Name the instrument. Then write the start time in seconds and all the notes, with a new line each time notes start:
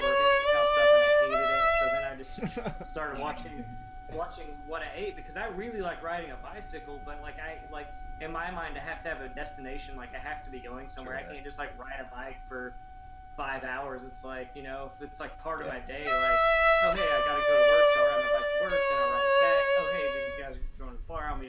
violin
0.00 C#5
0.43 D5
1.30 E5
2.16 F#5
16.06 E5
16.96 D5
18.70 C#5